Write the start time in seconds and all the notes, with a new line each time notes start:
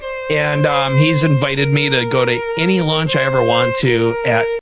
0.00 C5
1.55 A#4
3.06 C5
3.85 A#4